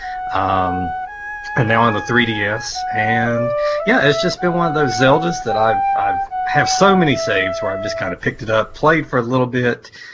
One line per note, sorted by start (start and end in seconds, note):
0.00 1.06 F#5
1.06 2.69 G#5
2.72 3.25 F#5
3.25 3.79 D5
3.79 4.34 E5
4.36 5.45 F#5
5.45 6.27 G5
6.28 7.08 F#5
7.08 8.17 E5